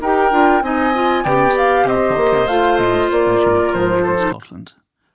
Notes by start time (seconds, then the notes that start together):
0.00 D#4 G4 A#4 G5
0.31 D4 F4
0.61 C4 D#4 D#5 G#5
0.93 F4
1.23 B3 G4 D5 G5
1.57 F5
1.85 C4 C5 D#5
2.16 A#3
2.46 A3 F4 F5
2.78 D#5
3.10 A#3 D5
3.42 A#4
3.72 F3 C5
4.01 A4
4.17 D#4